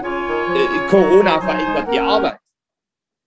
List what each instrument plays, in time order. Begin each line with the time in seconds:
0.00 bassoon C#3, clarinet F4, oboe C#5, flute G#5
0.27 bassoon D#3
0.46 bassoon F3
0.68 bassoon C#3
0.93 bassoon F#3, clarinet F#4, flute A#5
1.19 bassoon F3
1.40 bassoon F#3, clarinet D#4, oboe C5, flute G#5
1.66 bassoon G#3
1.84 bassoon A#3, clarinet C#4, oboe A#4, flute F#5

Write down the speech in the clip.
äh, Corona verändert die Arbeit.